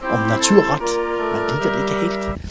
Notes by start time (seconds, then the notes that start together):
0.00 C4 E4 G4 C5
0.39 A4
0.78 A#3 F4 A#4 D5
1.17 A3
1.57 G3 G4 E5